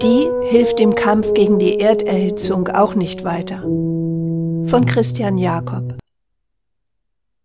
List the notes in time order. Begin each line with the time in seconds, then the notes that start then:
0.00 B3
0.59 A#3
1.21 G#3
2.42 F#3
3.62 E3
4.79 B2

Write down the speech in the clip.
die hilft dem Kampf gegen die Erderhitzung auch nicht weiter. Von Christian Jakob